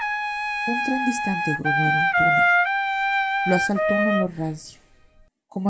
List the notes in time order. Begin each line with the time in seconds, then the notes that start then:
0.00 G#5
1.64 G5
2.13 F5
2.65 G5
3.75 D#5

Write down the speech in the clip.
Un tren distante gruñó en un túnel. Lo asaltó un olor rancio, como